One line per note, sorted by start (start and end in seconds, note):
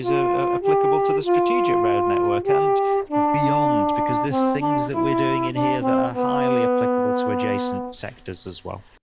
0.00 0.60 F4
0.60 1.21 G4
1.21 2.42 F4
2.42 3.03 G4
3.07 4.28 D4
4.28 4.58 C4
4.58 4.89 D4
4.90 5.51 E4
5.52 5.80 D4
5.80 6.10 C4
6.12 7.96 B3